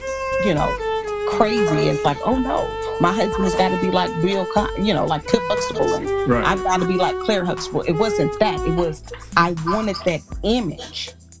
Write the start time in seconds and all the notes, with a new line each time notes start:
0.00 C5
0.56 B4
0.78 A4
1.04 G#4
2.14 A4
5.25 B4
5.74 A4
6.04 G4
6.31 F#4
7.90 G#4
8.42 F#4